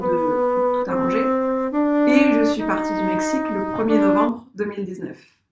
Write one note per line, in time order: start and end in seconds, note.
0.00 0.86 B3
0.86 1.71 C4
1.71 2.57 D4
2.58 3.86 D#4
3.87 4.29 D4